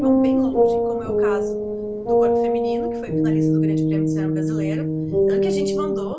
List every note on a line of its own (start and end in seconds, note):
0.00 0.51 C4
0.54 1.04 A#3
1.06 2.06 G#3
2.06 3.07 A#3
3.07 5.11 D#3
5.11 6.12 G3